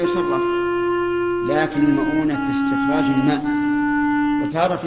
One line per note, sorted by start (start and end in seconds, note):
0.00 1.69 F4
1.69 2.26 D#4
2.29 3.41 C#4
3.41 4.52 D4